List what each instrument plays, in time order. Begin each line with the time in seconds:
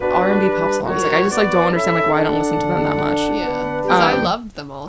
0.00 tuba B3, trombone D4, horn F#4, trumpet B4
0.41 tuba G3, horn B4
0.84 tuba F#3, trombone F#4, horn A#4, trumpet C#5
1.30 tuba B3, horn B4, trumpet D5
1.72 tuba C#4, trombone E4, horn A4, trumpet E5
2.13 tuba D4, trombone D4, trumpet F#5
2.57 tuba D3
2.98 tuba D4
3.41 tuba B3, horn B4
3.83 tuba G3, trumpet G5